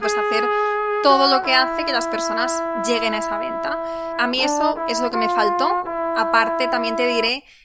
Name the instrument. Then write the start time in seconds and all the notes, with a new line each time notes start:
trombone
0.01 G#4
1.08 F#4
1.43 E4
4.41 D4
4.75 E4
5.12 F4
5.85 E4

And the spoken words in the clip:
pues hacer todo lo que hace que las personas lleguen a esa venta. A mí eso es lo que me faltó. Aparte, también te diré